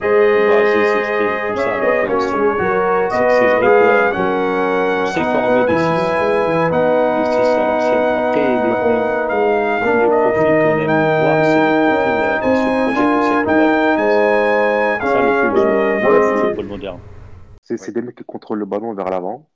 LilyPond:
<<
  \new Staff \with { instrumentName = "trumpet" } { \time 4/4 \tempo 4 = 116 dis''2. e''8 dis''8 | cis''2 dis''4 f''4 | fis''2. gis''4~ | gis''4 fis''2.~ |
fis''2 f''4. dis''8~ | dis''4 g''2. | gis''2 g''4 gis''4~ | gis''4 f''4 dis''2 | }
  \new Staff \with { instrumentName = "horn" } { \time 4/4 c''2. cis''4 | fis'8 gis'8 ais'4 b'2 | ais'2 b'2~ | b'1~ |
b'2. ais'4~ | ais'1 | c''4 ais'2 c''4~ | c''4 gis'4 ais'4 gis'4 | }
  \new Staff \with { instrumentName = "trombone" } { \time 4/4 gis'1 | cis'4 fis'2 gis'4 | cis'2 dis'4 e'4~ | e'4 dis'2.~ |
dis'2. d'4 | dis'1~ | dis'4 f'4 dis'2~ | dis'4 cis'2 c'4 | }
  \new Staff \with { instrumentName = "tuba" } { \time 4/4 gis2. cis'8 b8 | ais8 gis8 fis4 b4 gis4 | fis2 b4 e8 fis8 | gis8 e8 b2.~ |
b4 ais4 gis4 ais4 | dis2 dis'4 cis'4 | c'4 d'4 dis'4 gis4~ | gis4 cis'4 g4 gis4 | }
>>